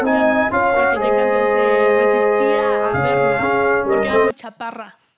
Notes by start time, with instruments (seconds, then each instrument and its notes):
0.00 tuba C4, trombone D#4, horn D#5, trumpet G#5
0.50 tuba C#4, trombone F4, horn C#5, trumpet F5
0.75 trombone F#4
0.95 tuba G#3, trombone G#4, horn C5, trumpet D#5
2.92 tuba C#3, horn C#5, trumpet F5
3.37 trombone C#4, tuba C#4, horn G#4
3.84 tuba G3, horn A#4, trumpet D#5
4.09 tuba A3, trombone C4, horn C5